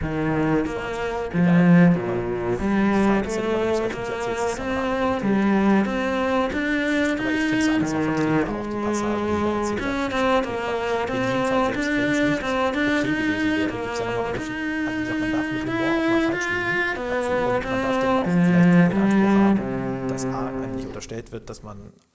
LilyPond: \new Staff \with { instrumentName = "cello" } { \time 4/4 \tempo 4 = 92 dis4 ais4 f4 ais,4 | g4 a4 ais4 c'4 | g4 c'4 d'4 dis'4 | dis4 gis2 cis'8 c'8 |
ais4 c'4 d'4 c'8 d'8 | dis'4 ais4 dis'2 | e'4 f'4 b4 c'4 | f4 g4 c2 | }